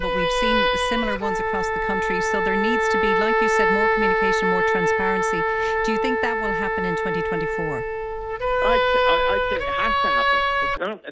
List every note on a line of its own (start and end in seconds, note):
0.00 1.18 B4
1.20 8.39 A4
8.39 9.59 B4
9.59 10.77 C#5